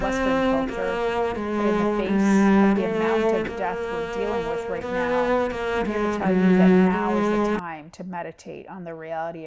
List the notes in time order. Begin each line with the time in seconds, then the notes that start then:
0.00 C4
0.69 A#3
1.35 G#3
2.08 G3
2.76 A3
3.47 A#3
4.82 B3
5.50 A#3
5.86 G#3
6.24 F#3
6.91 G#3